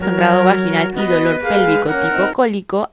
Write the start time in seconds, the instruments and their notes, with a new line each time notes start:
0.00 cello F#3, horn F#4, trumpet A#4, clarinet C#5
0.94 cello B3, trumpet B4, clarinet D#5
1.40 cello A#3, horn G#4, clarinet F5
1.65 cello G#3
1.86 cello A#3, horn C#4, trumpet A#4, clarinet F#5
2.10 cello C4, horn D#4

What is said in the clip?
sangrado vaginal y dolor pélvico tipo cólico